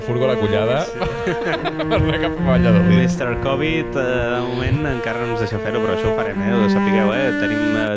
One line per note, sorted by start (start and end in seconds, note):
0.00 0.77 A3
0.77 1.56 A#3
1.61 2.37 D#3
2.37 3.16 F3
3.16 4.74 A#2
4.74 5.51 A#3
5.51 6.30 A3
6.35 7.12 G3
7.12 7.88 D4